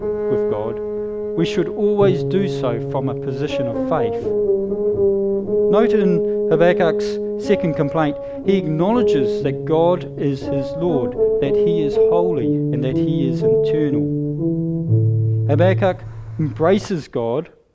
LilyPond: \new Staff \with { instrumentName = "tuba" } { \time 4/4 \tempo 4 = 121 gis1 | cis2. cis'8 c'8 | ais8 gis8 g8 gis8 g4 gis4~ | gis2. cis'4~ |
cis'4 fis4 gis4 cis4~ | cis4 cis'4 b8 a8 gis4 | a4 d4 e4 a4 | d4 e4 a,2 | }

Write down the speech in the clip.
with God, we should always do so from a position of faith. Note in Habakkuk's second complaint, he acknowledges that God is his Lord, that he is holy, and that he is eternal. Habakkuk embraces God